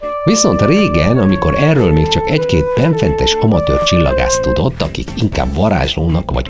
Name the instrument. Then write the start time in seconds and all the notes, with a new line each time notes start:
flute
0.00 D5
1.14 C#5
1.76 A4
2.35 B4
2.91 A4
3.50 D5
4.08 C5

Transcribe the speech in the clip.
Viszont régen, amikor erről még csak egy-két benfentes amatőr csillagász tudott, akik inkább varázslónak vagy